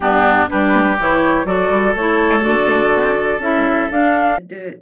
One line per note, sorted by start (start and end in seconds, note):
0.00 0.45 G2
0.00 0.48 B3
0.00 0.49 D4
0.00 0.47 G4
0.48 0.99 G3
0.48 0.97 D4
0.48 1.46 G4
0.48 0.97 B4
0.99 1.45 E3
0.99 1.45 E4
0.99 1.46 C#5
1.45 1.69 F#3
1.45 1.94 F#4
1.45 4.38 A4
1.45 1.94 D5
1.69 1.93 G3
1.95 2.43 A3
1.95 2.40 E4
1.95 2.43 C#5
2.40 3.38 D3
2.40 3.38 F#4
2.40 3.41 D5
3.38 3.87 C#4
3.38 3.90 E4
3.38 3.90 E5
3.91 4.38 D4
3.91 4.38 F5